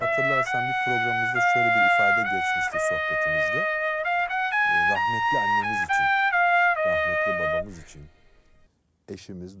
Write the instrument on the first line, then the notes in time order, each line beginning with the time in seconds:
trumpet
0.00 E5
0.45 F#5
1.35 F5
2.24 F#5
2.71 D#5
4.04 F5
4.29 F#5
4.51 G#5
4.95 A#5
5.63 G#5
5.88 G5
6.31 F5
6.75 D#5